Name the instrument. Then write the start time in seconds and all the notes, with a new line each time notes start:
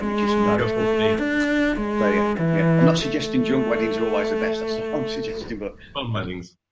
cello
0.00 G#3
0.59 A3
1.18 D4
1.76 G#3
2.38 E3
3.01 A3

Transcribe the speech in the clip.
And you just know. Go full speed. So yeah, yeah. I'm not suggesting drunk weddings are always the best. That's what I'm suggesting, but fun weddings.